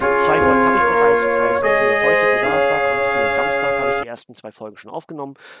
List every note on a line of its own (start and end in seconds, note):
0.00 0.41 C#4
0.00 1.61 F4
0.00 0.82 G#4
0.00 1.62 C#5
0.41 0.80 C4
0.80 1.61 A#3
0.80 1.19 A#4
1.19 2.00 C#5
1.62 2.43 G#3
1.62 4.03 G#4
1.62 2.42 D#5
2.02 2.42 C5
2.42 4.03 C#4
2.42 4.03 C#5
2.42 4.03 F5